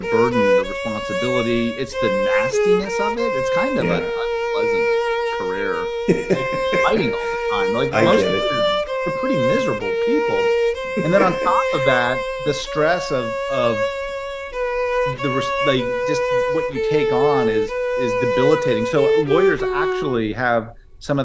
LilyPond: \new Staff \with { instrumentName = "violin" } { \time 4/4 \tempo 4 = 95 ais'8 b'8 cis''2 c''4 | gis'8 ais'8 c''4 ais'2~ | ais'2 c''4 ais'4~ | ais'8 c''8 d''4 c''4. ais'8~ |
ais'4 c''2. | cis''2. b'4 | cis''4 b'4. a'4. | b'2 a'8 g'8 fis'4 | }